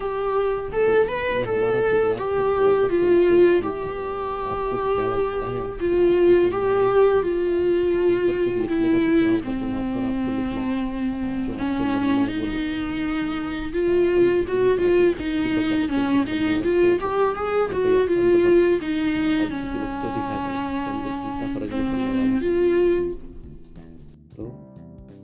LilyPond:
\new Staff \with { instrumentName = "viola" } { \time 4/4 \tempo 4 = 83 g'4 a'8 b'8 a'4 g'4 | f'4 g'2. | f'4 g'4 f'2 | e'4 c'2. |
cis'4 dis'2 f'4 | fis'8 f'8 dis'4 cis'8 dis'8 f'8 g'8 | gis'8 fis'8 f'4 dis'4 cis'4~ | cis'2 c'4 f'4 | }